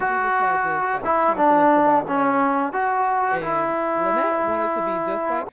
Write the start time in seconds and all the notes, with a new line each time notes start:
0.00 F#4
1.04 E4
1.36 D4
2.07 C#4
2.73 F#4
3.41 E4